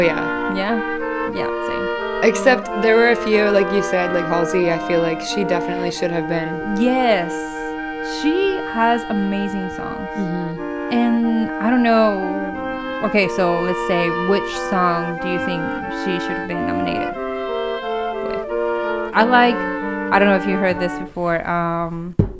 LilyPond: <<
  \new Staff \with { instrumentName = "flute" } { \time 4/4 \tempo 4 = 91 ais'4. c''8 d''4 dis''4 | f''8 dis''8 d''4 dis''4 f''4~ | f''4 g''2.~ | g''1 |
gis''4 g''2~ g''8 gis''8 | ais''2 g''2~ | g''4 f''4 e''4 f''8 e''8 | d''4 c''4 ais'4 a'4 | }
  \new Staff \with { instrumentName = "oboe" } { \time 4/4 f'4 g'8 a'8 ais'2 | c''4 g'2 c''4 | ais'1~ | ais'1~ |
ais'2. c''4 | d''2. c''8 ais'8 | a'4. b'8 c''2 | ais'4 a'4. g'4 fis'8 | }
  \new Staff \with { instrumentName = "clarinet" } { \time 4/4 d'4 dis'4 f'4 g'4 | f'2 dis'2 | d'4 dis'2.~ | dis'1 |
f'4 dis'2. | f'2. dis'8 d'8 | e'4 f'4 g'4 a'8 g'8 | f'4 dis'8 d'2~ d'8 | }
  \new Staff \with { instrumentName = "bassoon" } { \time 4/4 ais,4 ais2 a8 g8 | a4 b4 c'8 ais8 gis4 | ais4 dis2.~ | dis2. dis'4 |
d'4 dis'4. d'8 c'4 | ais2 b4 c'4 | cis'4 d'4 c'8 ais8 a4 | ais8 a8 g8 fis8 g4 d4 | }
>>